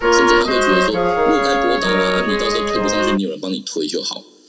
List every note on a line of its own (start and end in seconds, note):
0.00 0.46 A#3
0.00 0.46 F4
0.00 0.45 A#4
0.00 0.44 C#5
0.44 0.69 G#3
0.44 0.91 F#4
0.44 0.92 C5
0.44 0.89 D#5
0.69 0.91 F#3
0.92 1.15 F3
0.92 1.83 G#4
0.92 2.73 C#5
0.92 1.80 F5
1.15 1.36 D#3
1.36 1.81 C#3
1.80 2.26 F#3
1.80 2.25 A#4
1.80 3.16 D#5
2.25 2.72 G#3
2.25 2.93 G#4
2.73 3.18 G#2
2.73 3.18 C5
2.94 3.17 F#4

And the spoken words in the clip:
甚至他会觉得说，我有盖坡道啊，啊，你到时候推不上去，你有人帮你推就好。